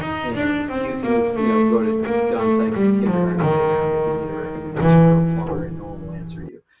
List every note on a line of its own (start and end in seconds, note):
0.00 0.34 D#4
0.34 0.68 D4
0.68 1.03 C4
1.03 1.36 A#3
1.36 2.05 A3
2.05 2.39 A#3
2.39 2.73 A3
2.74 3.07 G3
3.07 3.41 F3
3.42 4.78 D#3
4.80 5.48 E3